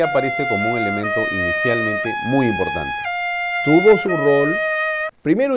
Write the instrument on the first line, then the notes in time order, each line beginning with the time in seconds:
trumpet
0.02 F5
1.02 D#5
2.04 G#5
3.04 F5
4.08 D#5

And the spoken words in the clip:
aparece como un elemento inicialmente muy importante. Tuvo su rol, primero